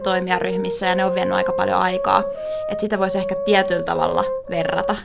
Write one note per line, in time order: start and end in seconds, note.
0.00 0.26 C5
0.29 0.79 A#4
0.79 1.83 C5
1.83 2.35 C#5
2.35 2.87 D#5
2.89 3.91 C#5
3.91 4.43 C5
4.44 4.96 C#5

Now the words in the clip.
toimijaryhmissä ja ne on vienyt aika paljon aikaa. Että sitä voisi ehkä tietyllä tavalla verrata